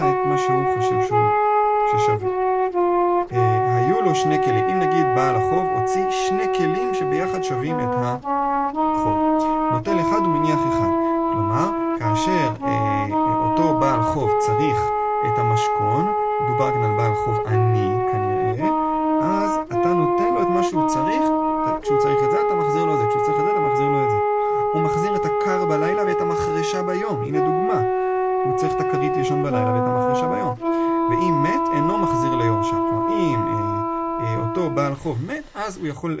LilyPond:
\new Staff \with { instrumentName = "saxophone" } { \time 4/4 \tempo 4 = 55 fis'4 gis'4 fis'8 f'8 fis'4~ | fis'2. b8 cis'8 | dis'4 e'2 dis'8 cis'8 | dis'4 gis'2. |
fis'4 dis'4 f'4 dis'4 | gis'1~ | gis'4 fis'2 b4 | e'1 | }